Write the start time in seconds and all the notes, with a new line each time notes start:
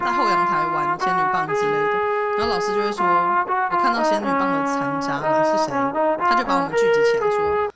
0.00 F4
1.00 F#4
1.47 G#4
2.97 F4
3.48 F#4
3.71 F4
3.96 D#4
4.21 C#4
5.21 D#4
5.69 C#4
5.94 D#4
6.19 F4
6.46 C#4
6.71 A#4
7.20 G#4